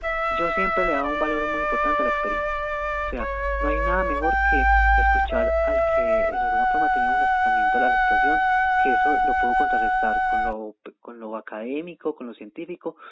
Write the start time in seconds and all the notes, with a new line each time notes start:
0.02 E5
1.02 D5
3.19 C#5
4.21 G5
5.29 E5
6.31 F#5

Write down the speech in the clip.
Yo siempre le he un valor muy importante a la experiencia. O sea, no hay nada mejor que escuchar al que en alguna forma tenía un acercamiento a la situación, que eso lo puedo contrarrestar con lo, con lo académico, con lo científico